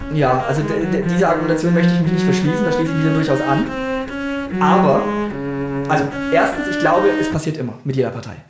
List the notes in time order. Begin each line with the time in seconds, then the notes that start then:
0.00 C#4
0.23 B3
0.40 A#3
0.60 G#3
0.82 F#3
1.05 F3
1.24 D#3
1.64 F3
2.05 F#3
2.45 B3
2.86 C#4
3.25 D#4
3.67 C4
4.08 C#4
4.51 F#3
4.90 G#3
5.31 C#3
6.11 C#4
6.55 D4
6.94 D#4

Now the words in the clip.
Ja, also diese Argumentation möchte ich mich nicht verschließen, da schließe ich mich ja durchaus an. Aber, also erstens, ich glaube, es passiert immer mit jeder Partei.